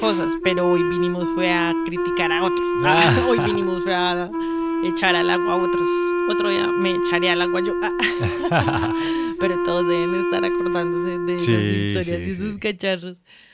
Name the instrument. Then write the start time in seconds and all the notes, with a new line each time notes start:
clarinet
0.00 E4
0.40 F4
1.17 E4
1.92 F4
4.29 E4
5.03 F4
8.60 E4
9.35 F4